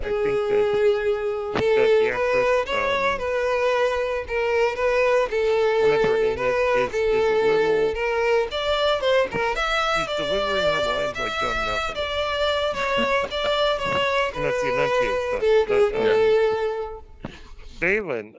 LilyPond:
\new Staff \with { instrumentName = "violin" } { \time 4/4 \tempo 4 = 113 gis'2. a'4 | b'4 cis''4 b'2 | ais'4 b'4 a'2 | b'4 a'2 ais'4 |
d''4 c''8 ais'8 e''4 d''4~ | d''4 e''4. d''4. | cis''4 d''4 cis''4 b'4~ | b'4 a'8 gis'8 a'2 | }